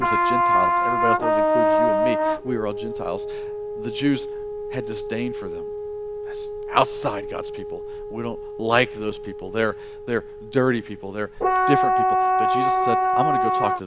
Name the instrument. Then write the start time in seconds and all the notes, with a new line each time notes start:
trombone
0.01 F4
1.21 D#4
2.38 G#4
11.41 F#4